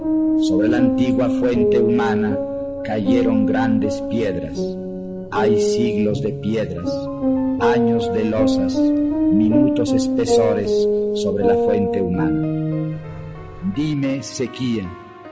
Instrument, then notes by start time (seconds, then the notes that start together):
tuba
0.00 D#4
0.77 C4
1.53 G#3
2.28 C#4
3.05 C4
3.81 C#4
4.55 F#3
5.34 G#3
6.10 C#3
6.83 C#4
7.20 C4
7.59 A#3
8.36 C4
8.74 D4
9.10 D#4
9.50 D4
9.86 C4
10.26 A#3
10.63 G#3
11.40 A#3
12.13 D#3